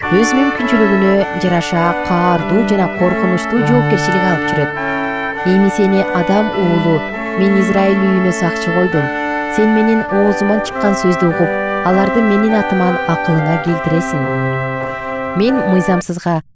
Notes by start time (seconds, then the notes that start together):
0.01 D4 F#4 A4 D5
0.58 C#4 E4 E5
1.19 D4 F#5
1.76 B3 B4
2.38 G3 E5
2.98 A3 C#4 A4
3.55 D3 D4 F#5
4.16 D4
4.73 C#4 E4 G5
5.33 D4 F#5
5.93 B3 B4
6.52 G3 E5
7.11 A3 C#4 A4
8.90 D4 F#5
10.07 B3 G4 D5
10.70 C4 E5
11.28 G3 B3 D5
11.87 C4 E5
12.46 B3 D4 G5
12.76 C4
13.05 D4
13.37 F5
13.67 C4 E5
14.23 C3
14.86 C4
15.43 B3 D4 D5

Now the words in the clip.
өз мүмкүнчүлүгүнө жараша каардуу жана коркунучтуу жоопкерчилик алып жүрөт эми сени адам уулу мен израиль үйүнө сакчы койдум. Сен менин оозуман чыккан сөздү угуп аларды менин атыман акылыңа келтиресиң. Мен мыйзамсызга